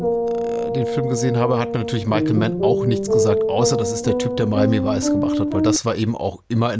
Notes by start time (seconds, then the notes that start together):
0.00 A#3
2.10 D#3
2.35 F3
2.59 G3
3.07 A3
3.55 A#3
4.03 B3
4.54 C4
5.02 D4
5.50 D#4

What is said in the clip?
äh, den Film gesehen habe, hat mir natürlich Michael Mann auch nichts gesagt, außer das ist der Typ, der Miami Vice gemacht hat, weil das war eben auch immer in